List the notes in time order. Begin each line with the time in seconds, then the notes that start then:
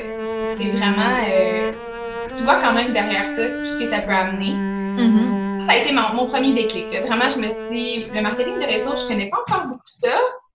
0.00 A3
0.57 G3
1.16 A3
1.73 A#3
2.29 C4
2.85 D4
4.04 G3
5.77 A3
8.08 B3